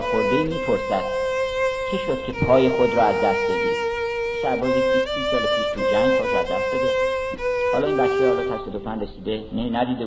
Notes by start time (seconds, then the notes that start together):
0.00 B4
0.50 C5
2.32 A#4
4.62 C5
5.05 D5
5.77 C5
6.22 B4
6.44 C5
7.38 B4
7.83 G4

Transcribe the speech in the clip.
خورده می‌پرسد چه شد که پای خود را از دست دادی؟ سربازی 20 سال پیش تو جنگ پاش از دست داده. حالا این بچه حالا تصادفا رسیده نه ندیده